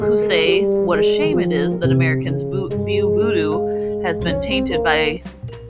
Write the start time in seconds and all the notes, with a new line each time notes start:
0.00 G#3
0.45 G3
0.92 G#3
1.32 F3
1.83 C3
2.26 C#3
2.69 G#3
4.27 C#4
4.49 C4
4.71 A#3